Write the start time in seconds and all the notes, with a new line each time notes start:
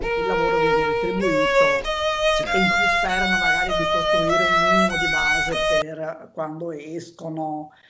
0.02 A#4
1.20 C#5
1.84 D#5
2.45 F5
3.08 F#5
3.68 D#5
4.29 E5
4.89 F#5
5.52 D#5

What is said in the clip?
Perché il lavoro viene retribuito certo. e in certo. più sperano magari di costruire un minimo di base per quando escono.